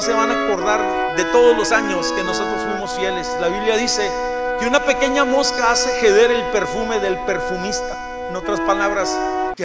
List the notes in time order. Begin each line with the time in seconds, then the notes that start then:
0.00 C#4 G#4 C#5 E5
0.53 D#4 F#4 B4 F#5
1.11 E4 G#5
1.43 D#4
1.69 C#4 C#5
1.96 B3
2.22 A3 F#5
2.81 B3 D#4 B4
8.40 E4 G#5
8.97 D#4 F#4 F#5